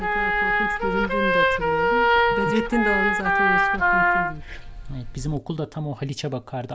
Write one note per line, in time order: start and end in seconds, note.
0.00 0.80 G#4
0.80 1.07 A#4
1.09 1.60 C5
1.60 2.69 A#4
2.71 3.23 G#4
3.23 3.78 G4
3.79 4.33 F4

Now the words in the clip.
Ne kadar korkunç göründüğünü de hatırlıyorum. Korkunç. Bedrettin Dağı'nı zaten unutmak mümkün değil. Evet, bizim okulda tam o Haliç'e bakardı.